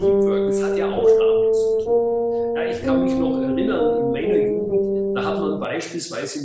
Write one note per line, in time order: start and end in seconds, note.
0.00 0.94 G3
0.96 1.85 A3
1.85 2.79 A#3
2.83 3.77 C4
3.77 4.21 A#3
4.21 4.68 G#3
4.68 5.62 G3